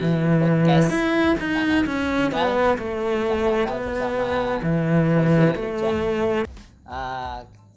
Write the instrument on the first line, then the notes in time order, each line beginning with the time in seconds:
cello
0.00 E3
0.89 E4
1.39 D#4
1.85 C#4
2.31 B3
2.78 A3
3.68 B3
4.62 E3
5.55 A3